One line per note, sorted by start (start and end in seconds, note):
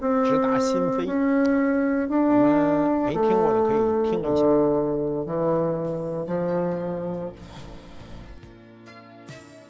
0.00 1.05 C4
1.05 2.08 C#4
2.08 3.13 D4
3.13 4.18 A3
4.22 5.25 D3
5.25 6.26 E3
6.26 7.32 F3